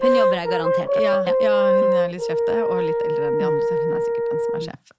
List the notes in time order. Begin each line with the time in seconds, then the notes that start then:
0.00 C5
0.44 A#4
0.63 C5
0.86 C#5
1.25 C5
2.18 A#4